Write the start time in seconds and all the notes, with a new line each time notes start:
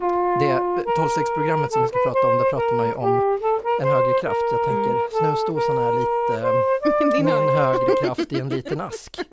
0.00 F4
0.85 A#4
1.69 A4
1.92 B4
2.12 C5
2.54 A#4
3.00 G4
3.39 A4
3.63 A#4
3.81 C5
4.25 A#4
5.10 A4
5.54 A#4
6.41 C5
6.80 D5
7.22 C5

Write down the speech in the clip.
Det 12-stegsprogrammet som vi ska prata om, där pratar man ju om en högre kraft. Jag tänker Mm. snusdosan är lite eh, Din min hög. högre kraft i en liten ask.